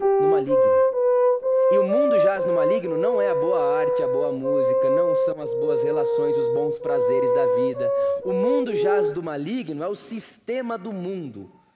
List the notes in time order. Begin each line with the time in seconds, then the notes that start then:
0.00 G4
0.47 C5
0.92 B4
1.41 C5
1.88 D5
2.36 C5
2.83 B4
4.41 C5
5.41 A#4
6.80 B4
7.73 C#5
8.22 B4
8.65 G#4